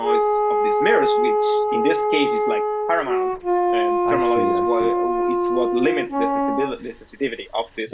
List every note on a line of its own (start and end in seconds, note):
0.00 3.03 G#4
3.03 3.36 F#4
3.40 6.06 F4
6.06 6.74 C#4